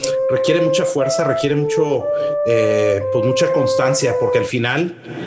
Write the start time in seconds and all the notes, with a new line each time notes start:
0.00 C5
0.97 E5
1.49 A4
1.99 D5
3.00 C5
4.00 B4